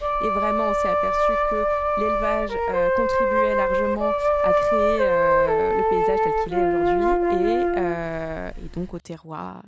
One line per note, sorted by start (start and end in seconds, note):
0.00 2.49 D5
2.49 2.72 A#4
2.72 3.97 C5
3.99 4.98 D5
4.98 5.47 C5
5.47 6.47 A4
6.49 7.99 F4